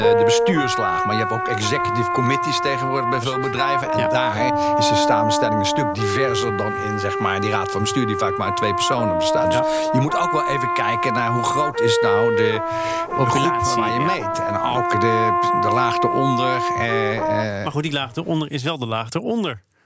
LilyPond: \new Staff \with { instrumentName = "trombone" } { \time 4/4 \tempo 4 = 110 ais4 fis'2 f'4~ | f'2 g'8 f'8 dis'4 | d'2. g'4~ | g'2.~ g'8 f'8~ |
f'8 dis'2 f'4.~ | f'4. ais'4. e'4 | f'2 e'4 f'4~ | f'2. g'8 dis'8 | }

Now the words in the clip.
de bestuurslaag. Maar je hebt ook executive committees tegenwoordig bij veel bedrijven. En Ja. daar is de samenstelling een stuk diverser dan in zeg maar, die raad van bestuur, die vaak maar uit twee personen bestaat. Dus Ja. je moet ook wel even kijken naar hoe groot is nou de, de groep Populatie, waar je ja. meet. En ook de, de laag eronder. eh, eh, Maar goed, die laag eronder is wel de laag eronder.